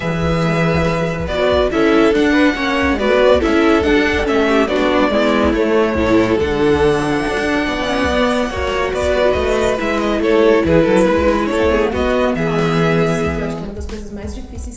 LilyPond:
<<
  \new Staff \with { instrumentName = "violin" } { \time 4/4 \tempo 4 = 141 e''2. d''4 | e''4 fis''2 d''4 | e''4 fis''4 e''4 d''4~ | d''4 cis''2 fis''4~ |
fis''1~ | fis''4 d''4 dis''4 e''8 dis''8 | cis''4 b'2 cis''4 | dis''4 e''2. | }
  \new Staff \with { instrumentName = "violin" } { \time 4/4 b'1 | a'4. b'8 cis''4 b'4 | a'2~ a'8 g'8 fis'4 | e'2 a'2~ |
a'2 d''2 | cis''4 b'2. | a'4 gis'8 a'8 b'4 a'8 gis'8 | fis'4 gis'2. | }
  \new Staff \with { instrumentName = "viola" } { \time 4/4 gis'2. fis'4 | e'4 d'4 cis'4 fis'4 | e'4 d'4 cis'4 d'4 | b4 a4 e'4 d'4~ |
d'2~ d'8 cis'8 b4 | fis'2. e'4~ | e'1 | b1 | }
  \new Staff \with { instrumentName = "cello" } { \time 4/4 e2. b4 | cis'4 d'4 ais4 b4 | cis'4 d'4 a4 b4 | gis4 a4 a,4 d4~ |
d4 d'4 b2 | ais4 b4 a4 gis4 | a4 e8 fis8 gis4 a4 | b4 e2. | }
>>